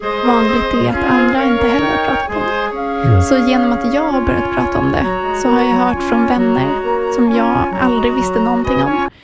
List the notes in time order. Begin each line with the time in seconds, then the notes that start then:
0.00 G#3 G#4 C5 D#5
0.22 A#3
0.46 C4
0.70 G#3
0.87 C#4 F4 G#4 F5
1.15 C4
1.34 C#4 A#4 C#5
1.57 A#3
1.77 D#4 G5
2.26 G#3 G#4 C5 G#5
2.70 C#4 C#5 F5
4.08 F4 G#5
4.99 F#3 F#4 A#5
5.22 G#3
5.43 A#3
5.70 F#3
5.90 C#4 F4 G#5
6.34 F#3 F#4 A#5
6.59 G#3
6.82 A#3
7.27 C#4 F4 G#5
7.70 F#3 F#4 A#5
7.95 G#3
8.18 F#3
8.63 B3 D#5 G#5
8.84 C#4 F4 C#5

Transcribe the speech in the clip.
vanligt det är att andra inte heller har pratat om det. Nej. Så genom att jag har börjat prata om det, så har jag hört från vänner som jag aldrig visste någonting om,